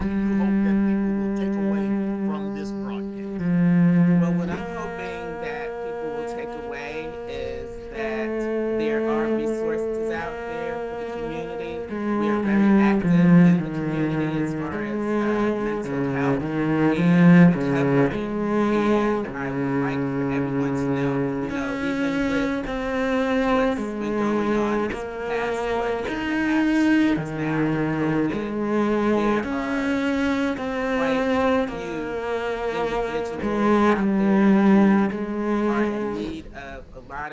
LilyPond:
\new Staff \with { instrumentName = "cello" } { \time 4/4 \tempo 4 = 53 g2. f4 | ais2. a4~ | a4 ais4. gis8 g8 f8 | dis4 gis4 cis8 dis8 f8 cis8 |
gis4 cis2 cis'4 | c'4 gis4 ais4 dis'4 | dis4 gis4 cis'4 c'4 | ais4. gis8 g4 gis4 | }